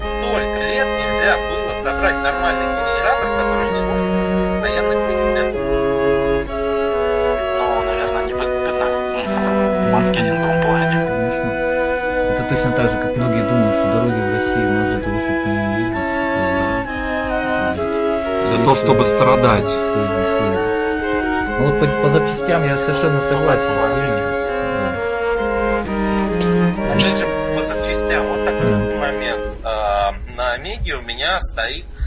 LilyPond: <<
  \new Staff \with { instrumentName = "clarinet" } { \time 4/4 \tempo 4 = 65 dis''2 f''2 | dis''2 cis''4 e''4~ | e''4 dis''4 e''4 g''4 | fis''2~ fis''16 e''4 fis''8.~ |
fis''16 gis''4 a''4 gis''8 fis''8 e''8.~ | e''16 dis''4 e''4 fis''4.~ fis''16~ | fis''16 f''2.~ f''8. | dis''4 cis''4 c''2 | }
  \new Staff \with { instrumentName = "violin" } { \time 4/4 c''2 cis''2~ | cis''4 c''4 gis'4 cis''4~ | cis''4 b'2.~ | b'1~ |
b'4~ b'16 cis''4 dis''4 gis'8 ais'16~ | ais'16 c''4 cis''4. c''16 ais'16 c''8.~ | c''16 cis''2.~ cis''16 c''8 | ais'8 gis'8 ais'4 gis'2 | }
  \new Staff \with { instrumentName = "horn" } { \time 4/4 gis'2. ais'4~ | ais'4 gis'8 fis'8 e'4 gis'4 | fis'2 b4 e'4~ | e'4 dis'4~ dis'16 e'4 fis'8.~ |
fis'16 e'2 dis'4 e'8 fis'16~ | fis'16 gis'4. a'4 gis'16 fis'16 gis'8.~ | gis'2. ais'4 | dis'1 | }
  \new Staff \with { instrumentName = "cello" } { \time 4/4 gis2 cis'8 c'8 ais8 gis8 | fis4 gis4 cis4 cis'8 b8 | ais4 b4 g8 fis8 e4 | b2~ b16 cis'4 dis'8.~ |
dis'16 e'4 cis'4 c'4 cis'8.~ | cis'16 gis4 cis'4 dis'4 gis8.~ | gis16 cis'2~ cis'16 c'8 ais8 gis8 | g8 f8 g8 dis8 gis2 | }
>>